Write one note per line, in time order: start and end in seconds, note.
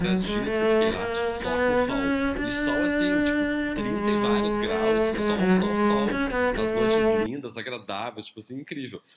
0.00 0.22 F#3
0.26 0.46 G#3
0.46 0.93 A3
0.93 1.40 A#3
1.44 1.88 B3
1.88 2.35 C#4
2.37 3.76 D4
3.76 4.66 G#3
4.66 5.13 A3
5.17 5.38 G#3
5.38 5.60 F#3
5.60 6.07 G#3
6.12 6.30 C#4
6.30 6.54 B3
6.56 7.26 A3